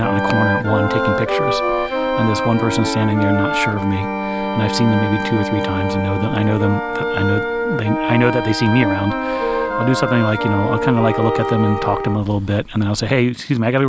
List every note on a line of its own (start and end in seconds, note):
0.00 0.62 G3
0.00 0.62 D4
0.00 0.63 B4
0.00 0.64 G5
0.62 1.24 A3
0.62 1.25 C4
0.62 1.25 C5
0.62 1.26 F5
1.25 1.88 B3
1.25 1.56 G4
1.25 1.88 D5
1.25 3.14 G5
1.57 1.88 F4
1.88 2.51 C4
1.88 2.51 D#4
1.88 2.50 C5
2.50 3.11 C#4
2.50 3.14 E4
2.50 2.81 A#4
2.82 3.75 A4
3.11 3.74 D4
3.11 7.80 D4
3.11 3.75 F5
3.74 6.56 G3
3.74 9.07 A#4
3.74 6.57 G5
6.58 7.82 A#3
6.58 7.83 F5
7.80 10.30 D#4
7.80 8.76 D#4
7.80 9.68 G5
8.76 9.08 D4
9.08 9.39 C4
9.08 10.33 C5
9.39 9.68 A#3
9.68 10.30 G#3
9.68 10.93 F5
10.33 10.96 A#3
10.33 10.95 D4
10.33 12.20 A#4
10.94 12.21 D#3
10.94 12.20 G4
10.94 12.19 D#5